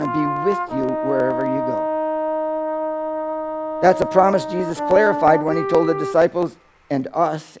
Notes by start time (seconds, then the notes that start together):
0.00 F4
0.68 D#4
4.75 D4
5.47 G4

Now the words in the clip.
to be with you wherever you go. That's a promise Jesus clarified when he told the disciples and us